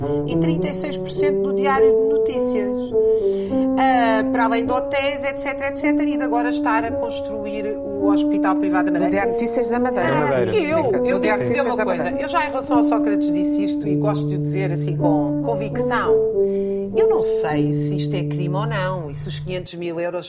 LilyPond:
\new Staff \with { instrumentName = "tuba" } { \time 4/4 \tempo 4 = 103 d8 e8 fis4 g4 a4 | b4 a8 g8 c'2 | cis'2 d'4.~ d'16 cis'16~ | cis'4.~ cis'16 d'2 ais16~ |
ais8. b4 fis4 b4~ b16~ | b8. cis'4 d'2 d16~ | d4.~ d16 d'8. cis'8 b8 a8 | g4 a4 d2 | }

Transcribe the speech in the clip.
e 36% do Diário de Notícias. Ah, para além de hotéis, etc, etc, e de agora estar a construir o Hospital Privado da Do Madeira. Diário Notícias da Madeira. Da Madeira. Eu, Sim. eu Do devo Diário dizer Notícias uma da coisa. Madeira. Eu já em relação ao Sócrates disse isto e gosto de o dizer assim com convicção. Eu não sei se isto é crime ou não e se os 500 mil euros